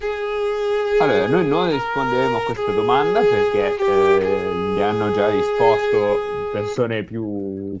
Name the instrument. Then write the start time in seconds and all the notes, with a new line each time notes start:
violin
0.00 G#4
1.71 A#4
2.56 G#4
3.78 G4
4.23 G#4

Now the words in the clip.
Allora, noi non risponderemo a questa domanda perché eh, gli hanno già risposto persone più